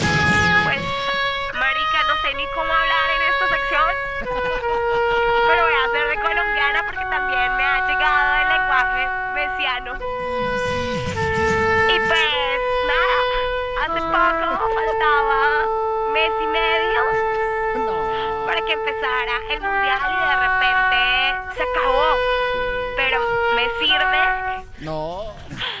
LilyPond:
\new Staff \with { instrumentName = "oboe" } { \time 4/4 \tempo 4 = 78 gis'4 cis''4 dis''4 cis''4~ | cis''4. b'8 ais'2 | gis'4 fis'2.~ | fis'4 b'4. a'4. |
b'2 e'4 a'4~ | a'1~ | a'4. g'8 fis'2 | b'2 ais'4 fis'4 | }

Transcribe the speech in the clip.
Pues, marica, no sé ni cómo hablar en esta sección. Pero voy a hacer de colombiana porque también me ha llegado el lenguaje mesiano. Y pues, nada, hace poco faltaba mes y medio No. para que empezara el mundial y de repente se acabó. Sí. Pero me sirve No.